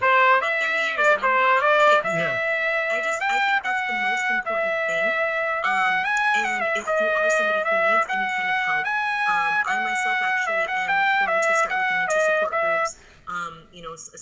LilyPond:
\new Staff \with { instrumentName = "trumpet" } { \time 4/4 \tempo 4 = 149 c''4 e''4. d''8 c''4 | d''4 e''2. | g''4 fis''2 e''4~ | e''2 fis''4 gis''4 |
fis''8 e''8 dis''2 e''4 | fis''2 gis''2 | fis''2 e''8 fis''8 g''4 | e''4 fis''4 dis''4 e''4 | }